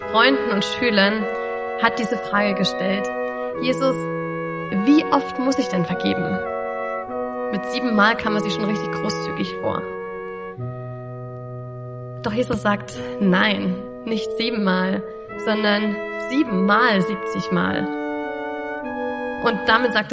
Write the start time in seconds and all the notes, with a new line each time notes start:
0.00 G#3 G#4 B4 E5
1.16 A#3 F#4 C#5
2.34 B3 D#5
2.96 B4
3.53 E3 G#4 C#5
4.69 F#3 F#4 A#4
5.31 B4
5.88 A#3 C#5 F#5
6.45 E5
7.06 B3 B4 D#5
8.23 E3 G#4 C#5
9.41 F#3 F#4 A#4
10.56 B2 B4 D#5
12.94 B3
14.10 A3
15.27 G#3 E4 E5
16.46 A3 A4 C#5
17.66 D4 F#5
18.23 C#4
18.82 B3 B4 G#5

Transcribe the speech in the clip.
Freunden und Schülern, hat diese Frage gestellt. Jesus, wie oft muss ich denn vergeben? Mit sieben Mal kam er sich schon richtig großzügig vor. Doch Jesus sagt, nein, nicht siebenmal, sondern siebenmal, siebzigmal. Und damit sagt